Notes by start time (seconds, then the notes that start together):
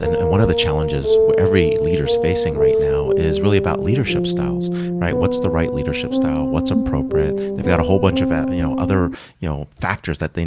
0.01 A#3
1.02 A3
2.03 A#3
2.55 A3
3.04 G3
4.08 F3
5.09 B3
6.10 C4
7.09 G3
7.63 B3
8.10 C4